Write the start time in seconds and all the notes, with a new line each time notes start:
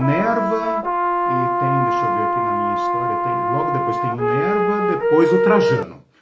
0.00 E4
0.83 F4
4.17 G#4
5.00 A#4